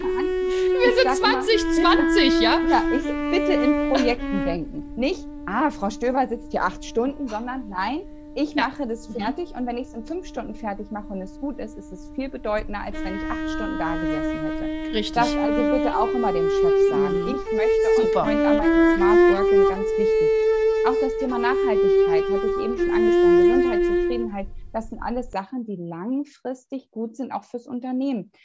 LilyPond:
\new Staff \with { instrumentName = "viola" } { \time 4/4 \tempo 4 = 79 fis'2 e'2 | d'4. cis'8 d'2~ | d'1~ | d'1~ |
d'4 dis'2. | d'4 g'2 a'4 | d'8 e'8 f'8 g'8 a'2 | g'2 f'2 | }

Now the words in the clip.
Wir sind 2020, ja? Ja, ich bitte in Projekten denken. Nicht, ah, Frau Stöber sitzt hier acht Stunden, sondern nein, ich ja. mache das mhm. fertig und wenn ich es in fünf Stunden fertig mache und es gut ist, ist es viel bedeutender, als wenn ich acht Stunden da gesessen hätte. Richtig. Das also bitte auch immer dem Chef sagen. Mhm. Ich möchte On-Point arbeiten, Smart Working, ganz wichtig. Auch das Thema Nachhaltigkeit hatte ich eben schon angesprochen. Gesundheit, Zufriedenheit, das sind alles Sachen, die langfristig gut sind, auch fürs Unternehmen.